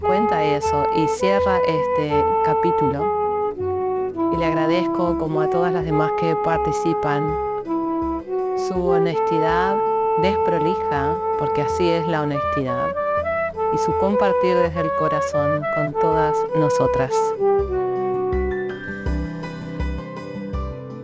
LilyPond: \new Staff \with { instrumentName = "saxophone" } { \time 4/4 \tempo 4 = 102 gis'4 a'4 b'4. a'8~ | a'4 gis'4 fis'4 e'4~ | e'4 fis'4 gis'2~ | gis'4 e'4 fis'4 g'8 a'8~ |
a'1~ | a'4 d''8 cis''8 d''8 e''8 a'4 | b'4 cis''4 d''8 e''8 a'4 | b'4 a'8 g'8 fis'2 | }